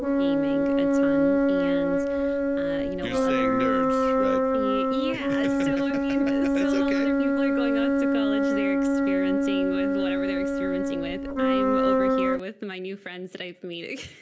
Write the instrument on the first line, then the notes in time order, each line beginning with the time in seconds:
bassoon
0.00 C#4
3.10 C4
5.17 C#4
11.34 C4